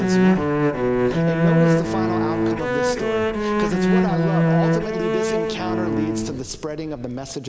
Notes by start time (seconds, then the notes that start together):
0.00 F#3
0.36 D3
0.73 B2
1.13 E3
1.83 A2
2.59 B3
2.99 A3
3.34 G#3
3.72 F#3
4.07 E3
4.81 A3
5.57 A2